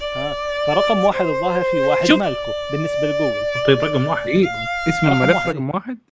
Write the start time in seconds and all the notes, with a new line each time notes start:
0.00 D5
1.11 C5
2.23 D5
4.42 F5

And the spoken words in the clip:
ها. فرقم واحد الظاهر في واحد شوف. مالكو بالنسبة لجوجل. طيب رقم واحد. إيه. اسم رقم الملف واحد. رقم واحد؟